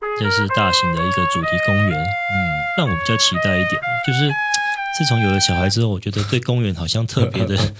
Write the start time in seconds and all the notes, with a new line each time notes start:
0.02 G#4
0.23 A#4
0.49 C5
0.95 C#5
1.42 D#5
1.90 F5
2.85 C#5
3.33 D#5
3.81 F5
4.04 F#5
4.29 G#5
4.76 G5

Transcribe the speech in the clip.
就是大型的一个主题公园，嗯，让我比较期待一点。就是自从有了小孩之后，我觉得对公园好像特别的